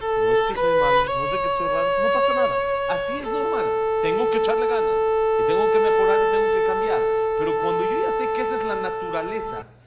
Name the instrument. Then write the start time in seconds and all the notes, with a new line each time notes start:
violin
0.00 A4
0.56 B4
1.07 C#5
3.24 A4